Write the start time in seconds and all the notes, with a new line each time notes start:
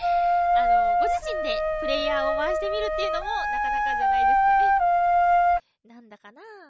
0.00 F5
1.21 D#5
3.21 G#5
4.01 G5
4.79 F5